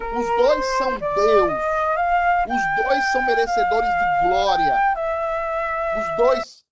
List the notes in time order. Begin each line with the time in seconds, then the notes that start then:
0.00 A#4
0.48 C5
1.01 D5
1.47 D#5
1.96 F5
2.49 G5
3.46 F5
4.46 G5
4.95 E5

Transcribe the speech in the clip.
os dois são Deus. Os dois são merecedores de glória. Os dois